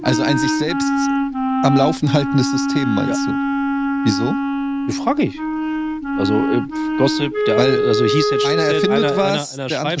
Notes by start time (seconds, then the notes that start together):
0.00 D#4
0.65 C#4
1.30 C4
2.02 C#4
5.34 D#4
6.00 C#4
6.67 D#4
7.31 G#4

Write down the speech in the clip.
Also ein sich selbst am Laufen haltendes System, meinst du? Wieso? Wie frage ich? Also äh, Gossip, der Weil eine, also hieß jetzt einer erfindet einer, was, einer, einer der andere